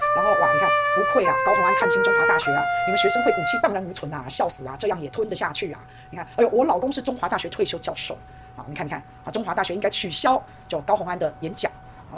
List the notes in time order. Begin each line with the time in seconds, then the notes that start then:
0.00 D5
1.23 C5
1.80 A#4
2.44 F5
3.64 F#5